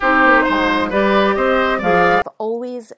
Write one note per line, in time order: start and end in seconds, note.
0.00 0.47 C4
0.00 0.91 D#4
0.00 0.44 G4
0.00 0.91 C5
0.44 0.91 G#3
0.44 0.89 C5
0.89 1.36 G3
0.89 1.81 G4
0.89 1.34 B4
0.89 1.35 D5
1.35 1.81 C4
1.35 1.78 C5
1.35 1.80 D#5
1.78 2.22 F3
1.78 2.22 G#4
1.78 2.22 D5
1.78 2.22 F5